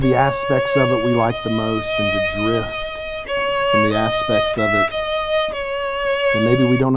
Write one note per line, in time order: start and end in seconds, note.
0.01 1.29 C#5
1.29 3.25 D#5
3.27 3.90 C#5
3.90 4.56 D#5
4.57 4.90 E5
4.90 5.52 D#5
5.52 6.82 C#5